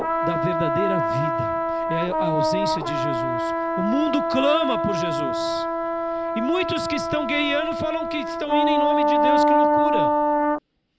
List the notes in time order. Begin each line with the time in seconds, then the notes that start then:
0.00 E4
2.10 D#4
2.83 E4
8.47 D4